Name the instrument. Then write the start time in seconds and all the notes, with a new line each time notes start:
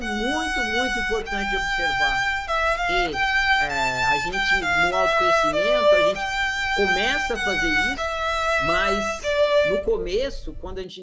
violin
0.00 F#5
1.26 G5
2.47 E5
2.77 F5
3.13 G5
3.69 A5
4.32 G5
4.61 F5
4.91 E5
5.52 D5
6.15 G5
7.34 F#5
7.97 E5
9.23 D5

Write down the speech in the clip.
muito, muito importante de observar, que é, a gente, no autoconhecimento, a gente começa a fazer isso, mas no começo, quando a gente